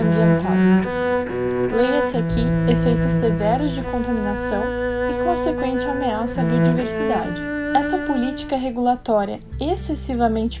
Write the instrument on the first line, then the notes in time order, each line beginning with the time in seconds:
cello
0.00 E3
0.42 F#3
0.83 B3
1.29 B2
1.70 B3
2.13 E3
3.83 B3
6.35 E3
6.81 A3
7.23 D4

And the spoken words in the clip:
ambiental. Leia-se aqui efeitos severos de contaminação e consequente ameaça à biodiversidade. Essa política regulatória excessivamente